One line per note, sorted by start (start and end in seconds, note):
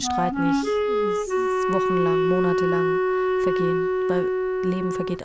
0.00 0.31 B3
0.31 0.63 C#4
0.63 1.27 G#4
1.27 5.18 F#4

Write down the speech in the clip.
Streit nicht wochenlang, monatelang vergehen, weil Leben vergeht